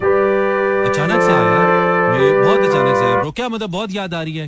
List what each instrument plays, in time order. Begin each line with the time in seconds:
0.00 tuba G3, trombone G4, horn B4, trumpet D5
1.06 tuba F3, trombone A4, horn C5
2.15 tuba G3, trombone G4, horn B4
2.70 trombone F4